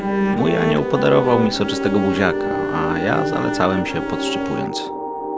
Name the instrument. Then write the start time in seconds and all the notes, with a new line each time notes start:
cello
0.00 G3
0.38 A3
0.77 B3
1.52 C#4
2.30 D4
3.87 C#4